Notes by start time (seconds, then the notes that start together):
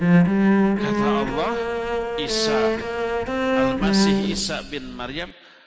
0.00 F3
0.26 G3
0.77 G#3
1.29 A#3
2.28 A3
2.80 A#3
3.26 C4
3.80 G3